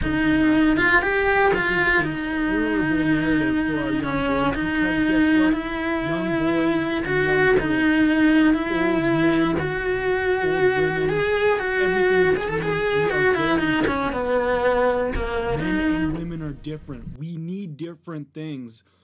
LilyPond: \new Staff \with { instrumentName = "cello" } { \time 4/4 \tempo 4 = 119 dis'4. f'8 g'4 f'4 | dis'1 | cis'4 dis'2 e'4~ | e'2 fis'4 dis'4~ |
dis'4 e'2 fis'4~ | fis'2 gis'4 fis'4~ | fis'8 gis'16 a'16 gis'4 fis'8 e'8 dis'8 cis'8 | b2 ais4 dis'4 | }